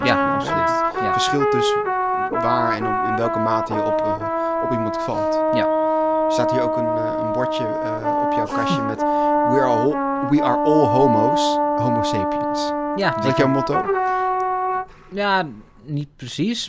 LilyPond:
\new Staff \with { instrumentName = "trombone" } { \time 4/4 \tempo 4 = 129 cis'4 e'4 fis'4 gis'4 | fis'4 e'4 fis'4 e'4 | dis'4 e'2 dis'4~ | dis'1~ |
dis'4~ dis'16 d'4 cis'4 d'8.~ | d'4~ d'16 cis'4 d'4.~ d'16~ | d'1 | e'4. fis'16 g'16 fis'2 | }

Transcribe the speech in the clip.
Ja, zeg maar, absoluut. Het Ja. verschilt dus waar en op, in welke mate je op, eh, op iemand valt. Ja. Er staat hier ook een, eh, een bordje eh, op jouw kastje met we are, all, we are all homo's, homo sapiens. Ja, Is dat jouw motto? ja, niet precies.